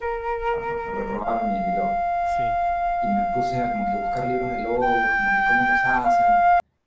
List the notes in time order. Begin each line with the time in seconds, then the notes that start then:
0.00 A#4
1.20 F5
4.80 G5
6.03 F5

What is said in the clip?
A, reprobar mi, logo. Sí. Y me puse a como que buscar libros de logos, como que cómo los hacen.